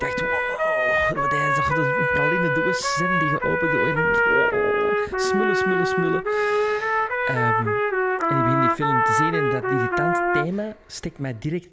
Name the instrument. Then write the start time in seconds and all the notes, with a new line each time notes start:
trumpet
0.00 B4
0.58 D#5
1.15 C#5
1.70 B4
2.82 C#5
3.40 B4
3.95 A#4
4.52 G#4
5.12 F#4
6.25 G#4
6.80 A4
7.09 B4
7.35 A4
7.65 G#4
7.91 F#4
8.21 E4
8.80 A4
9.32 G#4
9.63 F#4
9.91 F4